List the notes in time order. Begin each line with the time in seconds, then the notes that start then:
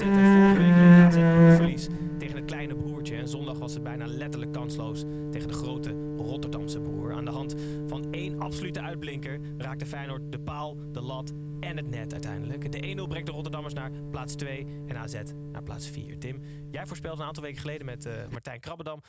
0.00 G3
0.58 F3
1.10 E3
1.67 D3